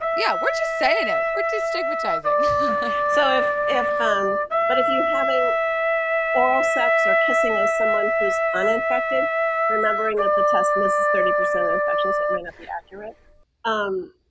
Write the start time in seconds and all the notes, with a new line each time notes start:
0.00 E5
2.23 D5
4.50 E5
10.17 D5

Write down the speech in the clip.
Yeah, we're just saying it. We're destigmatizing. so if if um, but if you're having oral sex or kissing with someone who's uninfected, remembering that the test misses thirty percent of infections, so it may not be accurate. Um,